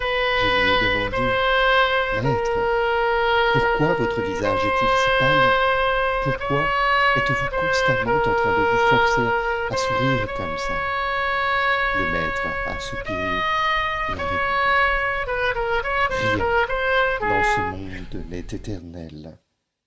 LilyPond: \new Staff \with { instrumentName = "oboe" } { \time 4/4 \tempo 4 = 108 b'2 c''2 | ais'1 | c''2.~ c''8 cis''8~ | cis''4. c''4 ais'4.~ |
ais'4. c''4 cis''4.~ | cis''2.~ cis''8 dis''8~ | dis''4. cis''2 b'8 | ais'8 cis''8 c''8 ais'8 c''4 gis'4 | }